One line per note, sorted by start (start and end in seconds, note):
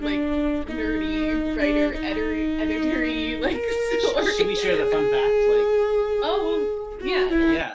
0.00 0.63 D4
0.68 1.59 D#4
1.59 1.91 D4
1.93 3.51 D#4
3.52 4.14 A#4
4.14 6.98 G#4
7.00 7.29 F#4
7.29 7.61 E4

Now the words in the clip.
like nerdy writer editor editory like story Should we share the fun fact? Like, oh well yeah yeah, yeah.